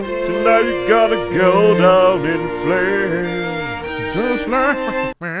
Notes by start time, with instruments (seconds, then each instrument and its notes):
0.00 cello A3, viola F4, violin C5
0.66 cello A#3, violin D5
0.99 violin A#4
1.30 cello F3, violin C5
1.61 viola D#4, violin A4
1.94 cello A#2, viola D4, violin F4 A#4
3.22 cello A#3, violin A#4 F5
3.82 viola D#4, cello D#4, violin G5
4.17 cello D4
4.49 cello C4, violin C5 A5